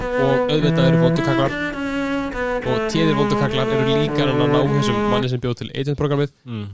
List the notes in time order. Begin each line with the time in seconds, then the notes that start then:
0.00 B3
0.61 E3
1.16 E4
1.49 D4
1.73 C#4
2.32 B3
2.65 A3
2.93 G#3
3.49 A3
4.07 D3
4.65 G#3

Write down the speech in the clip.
og auðvitað eru vondukaklar og téðir vondukaklar eru líka en að ná þessum manni sem bjóð til agent-programmið mm,